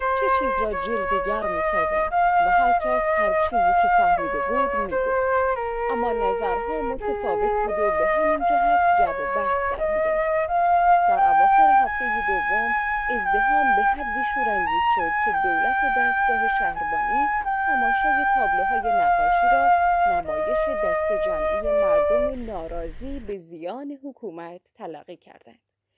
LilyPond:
\new Staff \with { instrumentName = "flute" } { \time 4/4 \tempo 4 = 86 c''4 cis''4 dis''4 f''4 | dis''4 f''4 cis''4 c''4 | ais'2 gis'4 dis''4 | f''4 cis''4 dis''4 f''4 |
g''4 gis''2 g''4 | gis''4 ais''8 gis''8 g''2 | gis''4 g''2 f''4~ | f''4 dis''2 d''4 | }